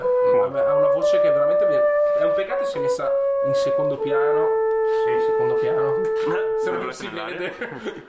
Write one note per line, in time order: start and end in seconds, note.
0.00 0.50 B4
0.51 1.00 C#5
1.00 2.49 D5
2.49 2.74 C#5
2.74 2.99 B4
3.00 3.98 C#5
3.98 6.98 A4